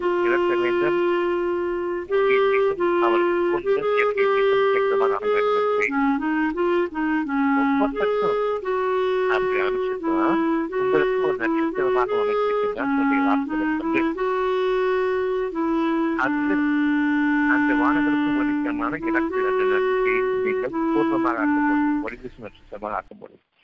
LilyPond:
\new Staff \with { instrumentName = "clarinet" } { \time 4/4 \tempo 4 = 87 f'2. g'4 | f'4~ f'16 g'16 gis'8 g'4. gis'8~ | gis'8 cis'8 dis'8 f'8 dis'8 cis'4 gis'8~ | gis'8 fis'2 e'4 fis'8~ |
fis'8 e'8 fis'8 gis'4 cis'4 dis'8 | e'8 fis'2 e'4 d'8~ | d'2.~ d'8 e'8 | fis'2 e'4 d'4 | }